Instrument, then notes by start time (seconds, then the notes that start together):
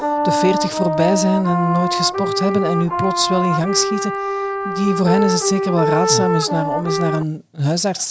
trombone
0.00 D4
0.71 D#4
1.44 F4
2.13 G4
2.89 F4
3.62 G4
5.05 A4
5.41 G4
5.76 A4
6.47 D4
6.84 G4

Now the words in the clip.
de 40 voorbij zijn en nooit gesport hebben en nu plots wel in gang schieten die, voor hen is het zeker wel raadzaam is naar, om eens naar een huisarts